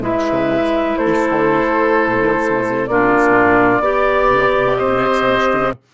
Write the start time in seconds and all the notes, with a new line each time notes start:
0.00 G#3 E4 B4 E5
0.96 A3 A4 C5
2.86 A#3 D4 F4 D5
3.79 B3 G4 D5
4.77 C4 C5 D#5